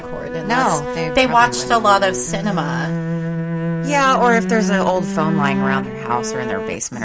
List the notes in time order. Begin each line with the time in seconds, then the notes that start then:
0.00 B3
1.34 B2
2.26 E3
4.03 F#3
4.97 G3
5.84 A3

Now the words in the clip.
cord unless they they watched wouldn't. a lot of cinema. Yeah, or if there's an old phone lying around their house or in their basement